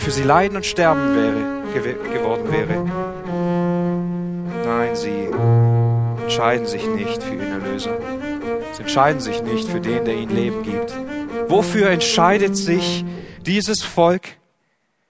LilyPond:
\new Staff \with { instrumentName = "double bass" } { \time 4/4 \tempo 4 = 146 gis2 cis'2 | gis4 ais4 dis8 f8 fis4 | f2. ais4~ | ais4 ais,2 ais4~ |
ais8 a8 ais8 c'8 d'8 c'8 ais8 c'8 | d'8 ais8 dis'8 d'8 c'8 ais8 a8 f8 | ais8 gis8 g8 a8 ais8 c'8 d'8 ais8 | f4 ais8 a8 g4 f4 | }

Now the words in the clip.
für sie leiden und sterben wäre, geworden wäre. Nein, sie entscheiden sich nicht für ihren Erlöser. Sie entscheiden sich nicht für den, der ihnen Leben gibt. Wofür entscheidet sich dieses Volk?